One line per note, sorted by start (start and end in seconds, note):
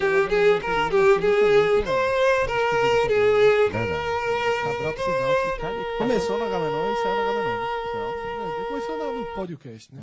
0.00 0.29 G4
0.29 0.60 G#4
0.62 0.90 A#4
0.90 1.21 G4
1.21 1.83 G#4
1.85 2.47 C5
2.47 3.08 A#4
3.08 3.70 G#4
3.72 4.96 A#4
4.97 5.58 C5
5.58 9.44 A#4